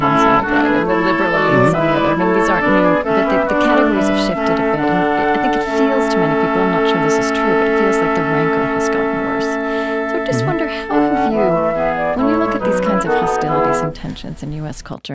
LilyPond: <<
  \new Staff \with { instrumentName = "flute" } { \time 4/4 \tempo 4 = 138 a'4. b'8 cis''4 d''4 | e''8 d''8 cis''4 d''4 e''4 | d''4 e''2 fis''4~ | fis''4 e''2.~ |
e''1~ | e''1~ | e''4 fis''4 e''4. d''8 | cis''4 b'4 a'4 gis'4 | }
  \new Staff \with { instrumentName = "oboe" } { \time 4/4 e'4 fis'8 gis'8 a'2 | b'4 a'4. gis'8 a'8 g'8 | fis'4 b'4 a'2~ | a'1~ |
a'1~ | a'1~ | a'2. gis'4 | e'4 dis'8 e'8 fis'8 dis'8 e'4 | }
  \new Staff \with { instrumentName = "clarinet" } { \time 4/4 cis'4 d'4 e'4 fis'4 | e'2 d'4 cis'4 | d'2 cis'4 d'4~ | d'4 cis'2.~ |
cis'1~ | cis'1~ | cis'4 d'8 cis'8 b8 a8 b4 | a8 gis8 fis4 b2 | }
  \new Staff \with { instrumentName = "bassoon" } { \time 4/4 a,4 a2 gis8 fis8 | gis4 a4 b4 a8 b8~ | b8 a8 g4 a4 d4~ | d4 a2.~ |
a1~ | a1~ | a4 d4 e2 | a,4 b,8 cis8 dis8 b,8 e4 | }
>>